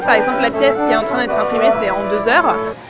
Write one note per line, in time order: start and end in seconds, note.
0.00 0.26 B3
0.00 0.27 D4
0.00 0.51 B4
0.00 0.49 G5
0.29 0.52 C#4
0.29 0.53 E4
0.51 0.75 A3
0.51 0.76 C#4
0.51 1.24 A4
0.51 0.74 E5
0.74 1.00 D4
0.74 0.99 D4
0.74 0.99 F#5
0.99 1.27 C#4
0.99 1.24 E4
0.99 1.24 E5
1.24 1.49 B3
1.24 1.74 F#4
1.24 2.22 B4
1.24 1.72 D5
1.49 1.72 A3
1.72 2.21 G#3
1.72 2.73 E4
1.72 1.96 E5
2.00 2.24 D5
2.23 2.73 A3
2.23 2.72 A4
2.23 2.73 C#5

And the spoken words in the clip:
Par exemple la pièce qui est en train d'être imprimée c'est en deux heures.